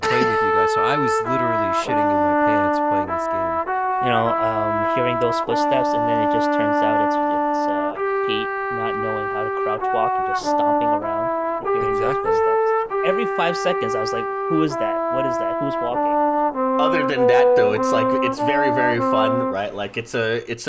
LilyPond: \new Staff \with { instrumentName = "trombone" } { \time 4/4 \tempo 4 = 98 a'2 e'4 d'4~ | d'4 e'4 fis'4 e'4~ | e'4 d'2.~ | d'4 g'2. |
fis'4 d'4 e'4 g'4 | a'4 g'2. | e'2 d'4 c'4 | b4 c'4 d'4 c'4 | }